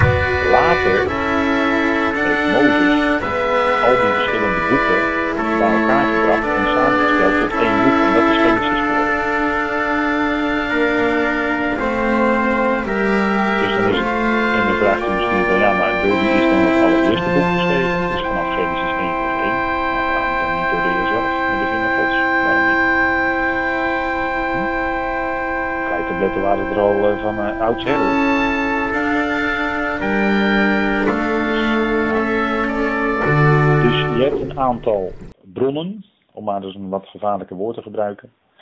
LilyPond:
<<
  \new Staff \with { instrumentName = "oboe" } { \time 4/4 \tempo 4 = 56 d''4 e''4 fis''4 e''4 | d''4 cis''4 d''4 e''4 | f''1 | e''4 f''4 g''2 |
a''4 g''2.~ | g''1~ | g''2 a''4 f''4 | g''4 f''4 e''8 d''4. | }
  \new Staff \with { instrumentName = "trumpet" } { \time 4/4 b'4 a'2 b'4~ | b'4 a'4. gis'8 a'4~ | a'2 ais'4 c''4 | ais'4 c''4 d''4 c''4~ |
c''1~ | c''1~ | c''2 a'2 | ais'4 a'2. | }
  \new Staff \with { instrumentName = "cello" } { \time 4/4 fis'4 e'4 d'4 b4 | e'2 d'4 e'4 | d'2. c'4 | g'4 f'2 e'4 |
f'4 e'2.~ | e'1~ | e'2. d'4~ | d'2 cis'4 fis'4 | }
  \new Staff \with { instrumentName = "double bass" } { \time 4/4 b4 cis'4 d'4 gis4~ | gis4 a4 b4 cis'4 | d'2 ais4 a4 | g4 a4 ais4 c'4 |
f4 c'2.~ | c'1~ | c'2 cis'4 d'4 | g4 a2 d4 | }
>>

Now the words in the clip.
Later heeft Mozes al die verschillende boeken bij elkaar gebracht en samengesteld tot één boek. En dat is Genesis geworden. Dus dan is het En dan vraagt u misschien van ja, maar door wie is dan het allereerste boek geschreven? Dus vanaf Genesis 1 vers 1. Nou, waarom dan niet door de Heer zelf, met de vinger Gods? Waarom niet? Hm? Waren er al uh, van uh, oudsher hoor. Dus ja. Dus je hebt een aantal bronnen, om maar dus een wat gevaarlijke woord te gebruiken.